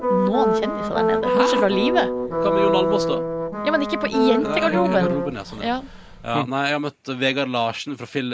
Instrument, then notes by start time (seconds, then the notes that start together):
bassoon
0.00 B3
0.31 A3
0.61 G#3
0.93 A3
1.21 B3
1.67 B2
2.29 E3
3.51 G#3
4.11 A3
4.42 G#3
4.71 F#3
4.98 F3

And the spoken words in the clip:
noen kjendiser der nede, bortsett fra livet. Hva med Jon Almaas, da? Ja, men ikke på, i Nei, jentegarderoben. garderoben, ja, sånn, ja. Ja. Ja, nei, jeg har møtt Vegard Larsen fra Fil...